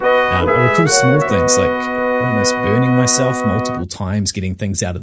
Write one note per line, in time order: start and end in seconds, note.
0.00 0.44 B3
0.00 0.42 F#4
0.00 0.86 B4
0.00 0.45 D#5
0.44 0.65 A#3
0.44 0.85 G#4
0.44 0.85 E5
0.65 0.85 G#3
0.85 1.27 A#3
0.85 3.83 F#4
0.85 1.26 C#5
0.85 1.18 F#5
1.20 3.83 B4
1.20 1.30 E5
1.28 3.83 B3
1.28 3.83 D#5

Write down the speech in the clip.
Um, I recall small things like almost burning myself multiple times, getting things out of